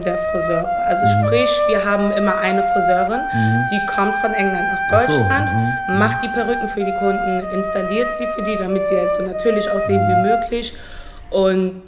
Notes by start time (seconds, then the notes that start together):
0.00 D#5
0.64 F5
1.22 D5
1.86 D#5
2.47 F5
3.11 G5
6.79 F5
7.40 D#5
8.66 D5
9.30 D#5
9.88 F5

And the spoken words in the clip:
der Friseure. Also mhm. sprich, wir haben immer eine Friseurin. Mhm. Sie kommt von England nach Deutschland, so. Mhm. mhm. macht die Perücken für die Kunden, installiert sie für die, damit die halt so natürlich aussehen wie mhm. möglich und